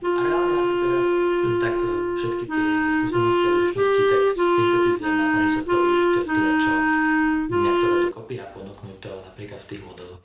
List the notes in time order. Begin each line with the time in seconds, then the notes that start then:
0.02 F4
2.48 D#4
3.10 F4
3.74 G4
4.35 F4
4.99 D#4
5.66 F4
6.25 D#4
7.48 F4